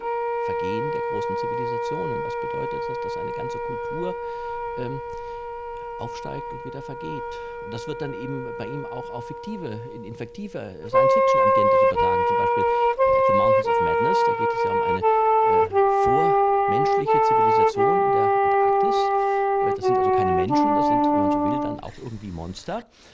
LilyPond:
\new Staff \with { instrumentName = "saxophone" } { \time 4/4 \tempo 4 = 88 ais'1~ | ais'1~ | ais'1~ | ais'1 |
c''4. ais'4. c''4 | ais'2 a'4 g'4~ | g'4 a'4 g'2~ | g'4 fis'4 d'2 | }